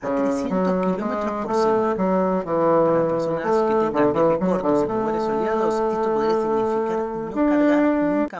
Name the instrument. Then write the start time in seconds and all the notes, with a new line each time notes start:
bassoon
0.02 C#3
0.49 F#3
1.00 G#3
1.47 A3
1.97 F#3
2.45 E3
3.43 A3
3.92 D3
4.13 E3
4.40 F#3
4.62 D3
4.87 A3
7.34 D4